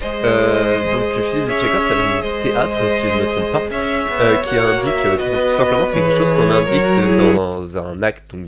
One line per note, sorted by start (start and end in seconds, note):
0.00 1.46 G#3
0.00 4.45 G#4
0.00 1.48 C5
0.00 1.48 D#5
1.46 2.20 C#4
1.46 2.21 C#5
1.46 2.21 E5
2.21 3.70 G#3
2.21 3.70 C5
2.21 3.70 D#5
3.70 4.07 C#4
3.70 5.19 C#5
3.70 4.44 E5
4.08 4.43 B3
4.43 5.17 A#3
4.43 5.93 F#4
4.43 4.83 F#5
4.85 5.18 E5
5.18 5.93 B3
5.18 6.64 B4
5.18 5.92 D#5
5.92 6.66 E3
5.92 6.68 G#4
5.92 7.38 C#5
6.64 7.38 F#3
6.64 7.05 F#4
6.64 7.01 A#4
7.03 7.38 E4
7.03 7.38 G#4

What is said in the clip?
Euh, donc le fusil de Chekhov, ça vient du théâtre, si je me trompe pas, euh, qui indique, euh, tout simplement, c'est quelque chose qu'on indique dans un acte, donc